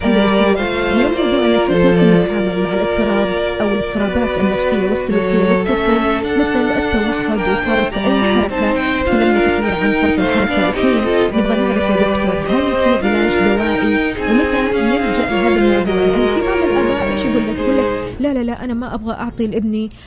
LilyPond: <<
  \new Staff \with { instrumentName = "violin" } { \time 4/4 \tempo 4 = 106 d''4 f''4 d''4 c''8 d''8~ | d''1~ | d''4 cis''4 e''4 fis''4~ | fis''4 g''4 ais''4 a''8 g''8 |
f''4 g''4 f''4 dis''4 | d''2 dis''4 f''4 | g''4 gis''4 f''2 | dis''4 cis''2 c''4 | }
  \new Staff \with { instrumentName = "violin" } { \time 4/4 ais'4 c''4. ais'8 a'4 | ais'2. b'4~ | b'4 a'2.~ | a'4 ais'8 c''8 d''4 c''4~ |
c''8 ais'4. c''8 d''8 g'8 a'8 | b'2 c''4 ais'4~ | ais'4 gis'2 cis''8 c''8 | ais'2. gis'4 | }
  \new Staff \with { instrumentName = "viola" } { \time 4/4 g'4 f'2.~ | f'2. fis'4~ | fis'2 cis'4 d'4~ | d'2 g'8 f'8 dis'4 |
f'4 dis'4. d'8 dis'8 f'8 | g'2. f'4 | dis'2 cis'8 dis'8 f'4 | fis'4 f'4 dis'2 | }
  \new Staff \with { instrumentName = "cello" } { \time 4/4 g4 a4 ais4 f4 | ais2. b4~ | b4 fis4 a4 d'4~ | d'4 ais8 a8 g4 c'4 |
d'4 dis'4 a8 b8 c'4 | g2 c'4 d'4 | dis'4 c'4 cis'8 c'8 ais8 gis8 | fis8 gis8 ais8 gis8 g8 dis8 gis4 | }
>>